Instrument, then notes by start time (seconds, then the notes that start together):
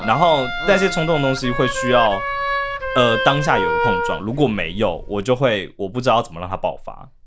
oboe
0.00 F5
1.42 C#5
1.74 C5
2.10 C#5
2.80 C5
3.49 A#4